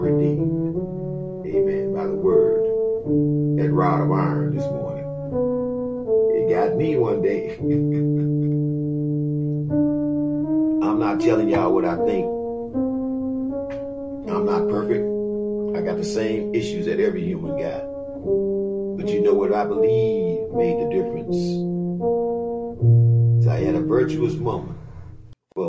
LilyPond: \new Staff \with { instrumentName = "tuba" } { \time 4/4 \tempo 4 = 79 d8 e8 fis4 g4 a4 | d2 cis'4 b4 | a2 d2~ | d8. d'4 dis'4 e'4 ais16~ |
ais8. c'4 cis'4 gis4~ gis16~ | gis2. cis'4 | g4 gis4 a4 ais4 | f4 ais4 ais,4 dis4 | }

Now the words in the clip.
redeemed. Amen. By the word, that rod of iron this morning. It got me one day. I'm not telling y'all what I think. I'm not perfect. I got the same issues that every human got. But you know what I believe made the difference? Is I had a virtuous woman for